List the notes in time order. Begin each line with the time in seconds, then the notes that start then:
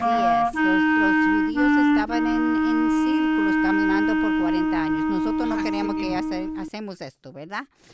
0.00 A#3
0.53 D#4
1.52 D4
2.07 D#4